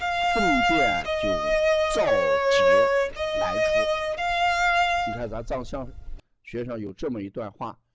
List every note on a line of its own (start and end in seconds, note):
0.00 1.03 F5
1.05 2.05 D#5
2.05 3.09 C#5
3.16 4.17 D#5
4.17 5.20 F5